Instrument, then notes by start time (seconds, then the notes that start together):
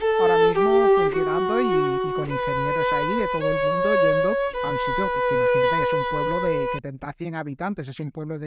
violin
0.00 A4
0.55 G4
1.12 F#4
2.29 B4
3.40 C#5
4.53 B4